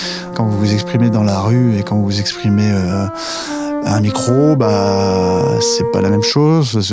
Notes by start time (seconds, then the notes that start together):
0.00 F3
2.30 F4
2.88 E4
3.45 D4
4.05 C4
4.58 A#3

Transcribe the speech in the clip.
quand vous vous exprimez dans la rue et quand vous vous exprimez euh, un micro, bah c'est pas la même chose.